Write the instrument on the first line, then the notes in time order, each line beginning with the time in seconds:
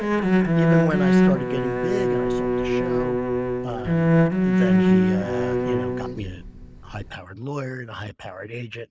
cello
0.00 G#3
0.22 F#3
0.45 E3
0.92 F#3
1.34 B2
3.86 E3
4.30 F#3
5.21 B2